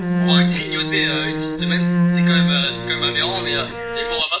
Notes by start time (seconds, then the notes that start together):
0.00 F3
0.57 D#3
1.58 F3
2.63 A#2
3.69 A#3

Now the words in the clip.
pour pouvoir grignoter euh, une petite semaine. C'est quand même, euh, c'est quand même aberrant, mais, euh, mais bon, on va pas